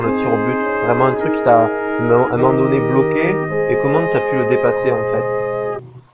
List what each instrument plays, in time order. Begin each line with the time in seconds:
0.00 tuba C4, horn D#4, trombone G#4, trumpet C5
0.61 tuba C#4
1.19 tuba D#4, trumpet A#4
2.32 tuba D#3, trombone G4, horn A#4, trumpet D#5
3.48 tuba G#3, trombone G#4, horn C5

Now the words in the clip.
le tir au but? Vraiment un truc qui t'a à un moment donné bloqué? Et comment tu as pu le dépasser en fait?